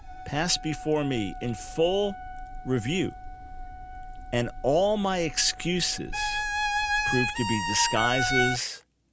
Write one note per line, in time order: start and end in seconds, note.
0.00 6.12 F#5
6.12 7.34 G#5
7.35 7.96 A#5
7.96 8.56 F#5